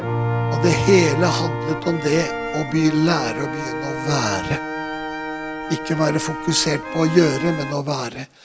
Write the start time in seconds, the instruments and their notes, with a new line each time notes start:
0.00 double bass A#2, saxophone D4, trumpet F4, violin A#4
1.82 double bass A#3, trumpet A#4, violin F5
2.73 double bass D#3, saxophone D#4, violin G5
5.94 double bass D#4
6.83 double bass C4, trumpet C5, violin G#5